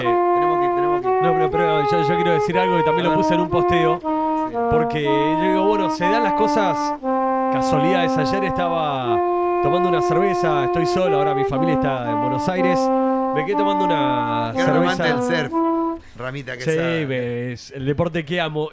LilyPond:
\new Staff \with { instrumentName = "saxophone" } { \time 4/4 \tempo 4 = 120 f'2 fis'4 gis'4~ | gis'4 ais'4 dis'4 f'4 | dis'4 ais4 dis'2 | d'2 c'2~ |
c'2 f'2~ | f'2 g'4 c'4 | d'4 c'2 d'4~ | d'4 c'4 b4 e'4 | }